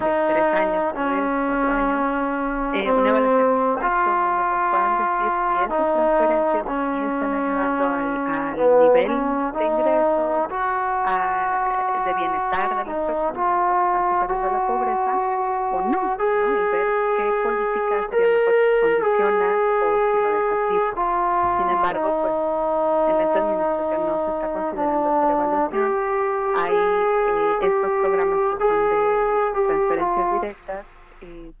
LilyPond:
\new Staff \with { instrumentName = "trombone" } { \time 4/4 \tempo 4 = 63 dis'4 cis'2 c'4 | f'2 dis'4 cis'4~ | cis'4 b8 cis'8 dis'4 fis'4~ | fis'4. dis'8 f'4 fis'4~ |
fis'4 gis'2 ais'4 | gis'2 f'4 dis'4~ | dis'2 d'4 g'4 | gis'4 g'4 gis'4 g'8 f'8 | }